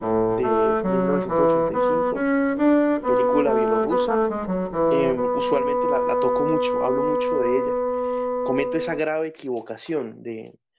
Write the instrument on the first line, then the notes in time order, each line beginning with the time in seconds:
bassoon
0.01 A2
0.42 A3
0.83 F#3
1.28 E3
1.73 B3
2.14 C#4
2.57 D4
3.02 B3
3.44 A3
3.89 B3
4.07 A3
4.29 G#3
4.46 F#3
4.72 E3
5.15 B3